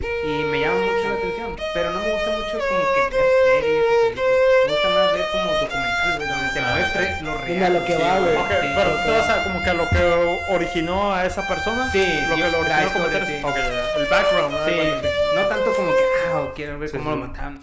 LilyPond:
\new Staff \with { instrumentName = "violin" } { \time 4/4 \tempo 4 = 116 ais'2. dis''4~ | dis''4 cis''4 c''4 ais'4 | c''4 d''4 dis''4 f''4 | g''2 f''2~ |
f''1~ | f''2 g''2~ | g''2 f''8 dis''8 d''4 | dis''4 d''4 c''2 | }